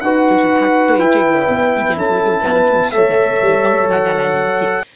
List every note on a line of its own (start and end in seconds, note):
0.00 0.97 D#4
0.00 0.99 F#4
0.00 1.97 B4
0.00 0.97 F#5
0.97 1.46 E4
0.97 2.93 E4
0.97 1.95 G5
1.48 1.96 B3
1.96 2.44 C#4
1.96 2.41 A4
1.96 2.91 A5
2.41 2.91 B3
2.41 2.89 B4
2.91 3.39 A3
2.91 4.83 A4
2.91 4.83 C#5
2.91 3.87 E5
3.41 3.86 G3
3.86 4.83 F#3
3.86 4.83 F#5